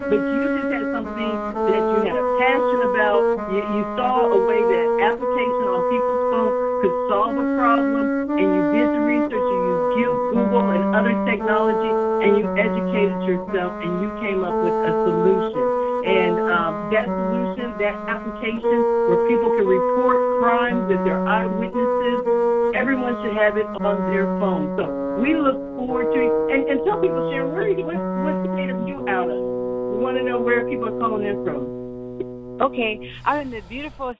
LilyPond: \new Staff \with { instrumentName = "bassoon" } { \time 4/4 \tempo 4 = 58 cis'4 gis8 a8 b4 ais16 gis8. | ais4 b2 cis'4 | d'4 b4 g4 a4 | fis4 gis4 a4 b8 a8 |
gis8 fis8 gis4 ais4 b4 | fis4 b8 ais8 gis4 fis4 | cis4 dis4 e4 fis4 | b,1 | }